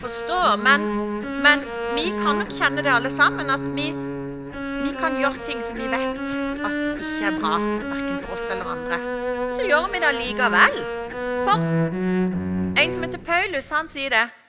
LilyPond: \new Staff \with { instrumentName = "cello" } { \time 4/4 \tempo 4 = 146 ais4 gis2 cis'4 | ais4 gis4 cis2~ | cis2. cis'4 | c'4 ais4 c'4 cis'4 |
d'4 dis'4 gis4 cis'4 | ais4 b2. | ais4 gis4 ais4 b4 | e4 fis4 fis,4 b,4 | }